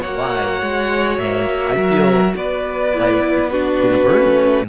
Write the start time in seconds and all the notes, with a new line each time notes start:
0.00 A#3 F#4 C#5 F#5
0.62 G#3
1.18 A#3 E5
1.76 F#3 A#4
2.35 B3 B4 D5
2.93 E4
3.50 D4 F#4 B4
4.07 A3 C#4